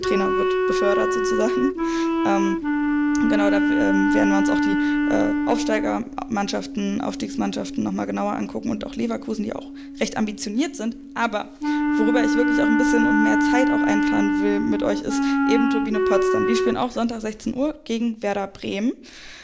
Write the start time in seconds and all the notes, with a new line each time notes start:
0.00 F#4
1.75 E4
2.61 D4
6.00 C#4
11.60 D4
15.04 C#4
15.90 F#4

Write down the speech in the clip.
Trainer wird befördert sozusagen. Ähm, Genau, da ähm, werden wir uns auch die äh, Aufsteigermannschaften, Aufstiegsmannschaften nochmal genauer angucken und auch Leverkusen, die auch recht ambitioniert sind. Aber worüber ich wirklich auch ein bisschen und mehr Zeit auch einplanen will mit euch, ist eben Turbine Potsdam. Die spielen auch Sonntag 16 Uhr gegen Werder Bremen.